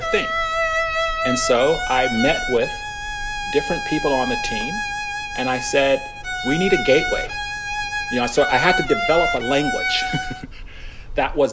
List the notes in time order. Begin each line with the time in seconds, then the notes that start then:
0.00 E5
1.55 F#5
2.60 G#5
6.23 F#5
7.29 G#5
8.36 F#5
8.86 F5
9.40 F#5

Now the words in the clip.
thing. And so I met with different people on the team and I said, we need a gateway. You know, so I had to develop a language that was